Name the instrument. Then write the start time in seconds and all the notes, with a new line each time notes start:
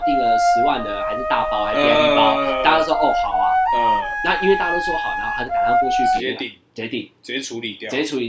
flute
0.00 F5
0.75 D#5
2.90 F5
3.30 F#5
3.65 A#5
4.01 G#5
5.48 F5
5.81 F#5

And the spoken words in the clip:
订个十万的，还是大包，还是 VIP 包？嗯大家都说哦好啊。嗯，那因为大家都说好，然后他就打算过去直接订，直接订，直接处理掉直，接处理。